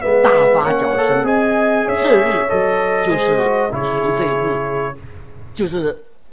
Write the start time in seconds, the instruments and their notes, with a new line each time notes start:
0.00 tuba G#3, trombone B3, horn B4, trumpet E5
0.61 tuba A#3, trombone C#4, horn C#5, trumpet F#5
0.97 trombone A4
1.23 tuba C4, trombone G#4, horn D#5, trumpet G#5
1.85 tuba C#4, horn C#5, trumpet E5
2.49 tuba F#3, trombone A4, trumpet D#5
3.10 tuba G#3, trombone G#4, horn C5
3.38 trombone F#4
3.71 tuba C#3, trombone E4, horn G#4, trumpet C#5